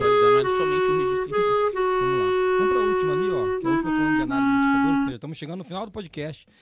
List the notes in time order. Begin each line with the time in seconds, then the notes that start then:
0.00 G#4
0.41 F#4
1.29 G#4
1.72 F#4
3.62 E4
3.82 D#4
4.26 C#4